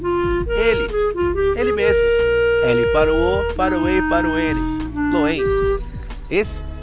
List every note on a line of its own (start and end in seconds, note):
0.00 0.44 F4
0.45 0.90 A#4
0.90 1.12 G#4
1.14 1.34 F4
1.34 1.56 G4
1.57 1.78 G#4
1.78 3.56 A#4
3.56 4.89 D#4
4.92 5.35 D4
5.35 5.79 G4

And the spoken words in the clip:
Ele, ele mesmo. L para o O, para o E, para o N. Loen. Esse